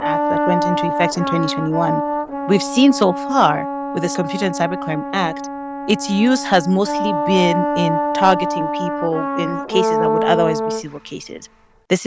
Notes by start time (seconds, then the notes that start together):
0.00 D4
1.15 C#4
1.70 D4
2.27 C#4
6.83 D4
9.11 C#4
9.69 A3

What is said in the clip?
Act that went into effect in 2021. We've seen so far with this Computer and Cybercrime Act, its use has mostly been in targeting people in cases that would otherwise be civil cases. This